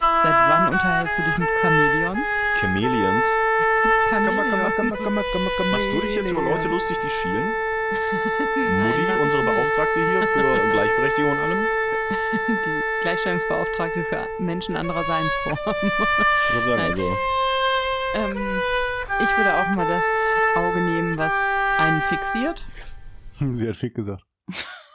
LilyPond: \new Staff \with { instrumentName = "oboe" } { \time 4/4 \tempo 4 = 85 e'4 fis'8 gis'8 a'4 gis'4 | a'2. b'4~ | b'4 a'2.~ | a'1~ |
a'1~ | a'4 cis''4 d''2 | c''2 b'4 g'4 | a'2 g'2 | }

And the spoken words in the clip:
seit wann unterhältst du dich mit Chamäleons? Chameleons. Chamäleons. Machst du dich jetzt über Leute lustig, die schielen? Ich unsere nicht. Beauftragte hier für Gleichberechtigung und allem? Die Gleichstellungsbeauftragte für Menschen anderer Seinsformen. Ich würde sagen, Nein. also ähm, ich würde auch mal das Auge nehmen, was einen fixiert. Sie hat Fick gesagt.